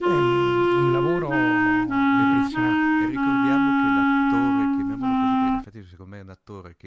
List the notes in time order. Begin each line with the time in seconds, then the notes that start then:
0.01 F4
1.27 D#4
1.86 C#4
2.51 D#4
3.11 C#4
4.98 C4